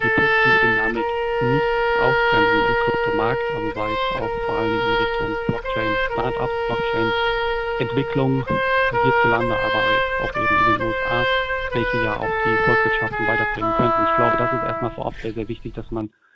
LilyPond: \new Staff \with { instrumentName = "oboe" } { \time 4/4 \tempo 4 = 128 a'2 ais'2~ | ais'1 | c''4 ais'2. | c''4 ais'2.~ |
ais'2 c''4 ais'4 | c''2 d''4 c''4~ | c''4 b'4 a'2 | gis'4 e'2. | }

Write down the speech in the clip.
die positive Dynamik nicht ausbremsen im Kryptomarkt, also sei es auch vor allen Dingen in Richtung Blockchain, Startups, Blockchain-Entwicklung äh, hierzulande, aber auch eben in den USA, welche ja auch die Volkswirtschaften weiterbringen könnten. Ich glaube, das ist erstmal vorab sehr, sehr wichtig, dass man